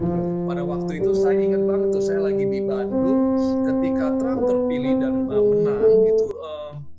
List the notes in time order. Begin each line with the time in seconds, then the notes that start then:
0.00 F3
0.99 G3
2.90 C4
4.36 B3
4.83 C4
5.29 G#3
5.79 A3